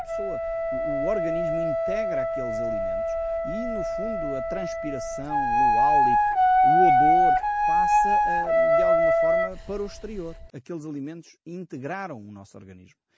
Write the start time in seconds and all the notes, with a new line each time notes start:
0.00 E5
5.28 G#5
6.33 F#5
7.41 G#5
8.44 E5